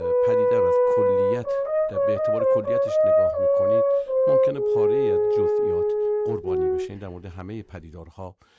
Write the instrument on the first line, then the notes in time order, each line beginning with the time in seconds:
horn
0.00 B4
1.44 C#5
1.66 D#5
1.92 C#5
2.16 D#5
2.39 C5
2.63 C#5
2.87 D#5
3.33 C#5
4.06 C5
4.54 G#4
6.43 F#4